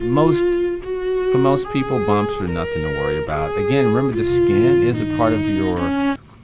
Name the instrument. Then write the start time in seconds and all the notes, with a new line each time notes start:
viola
0.00 F4
0.83 F#4
1.64 G#4
2.47 A#4
3.30 G#4
4.13 F4
4.93 D#4
5.77 C#4